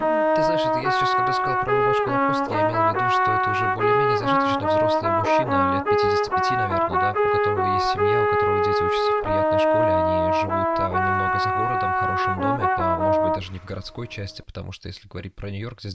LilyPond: \new Staff \with { instrumentName = "trombone" } { \time 4/4 \tempo 4 = 143 dis'2 fis'2 | gis'4 cis'4 dis'8 e'8 fis'4~ | fis'4 gis'4 cis'4 dis'4 | e'8 dis'8 cis'4 gis'4 fis'4 |
e'8 fis'8 gis'4 fis'4 gis'4~ | gis'2 dis'2~ | dis'4 e'4 fis'2~ | fis'4. cis'8 fis'8 e'8 dis'4 | }